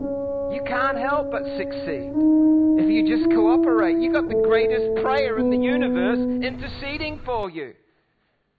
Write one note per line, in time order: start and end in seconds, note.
0.00 2.13 C#4
2.13 3.19 D#4
3.19 4.27 E4
4.29 5.36 A3
5.36 6.43 B3